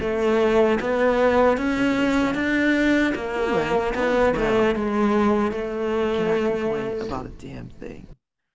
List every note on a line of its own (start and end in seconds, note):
0.00 0.79 A3
0.80 1.57 B3
1.57 2.34 C#4
2.34 3.13 D4
3.14 3.93 A#3
3.94 4.33 B3
4.36 4.75 A3
4.75 5.51 G#3
5.51 7.09 A3